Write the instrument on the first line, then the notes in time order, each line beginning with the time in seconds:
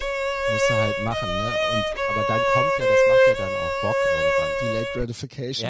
violin
0.00 C#5
1.11 D#5
1.96 C#5
2.80 C5
3.34 C#5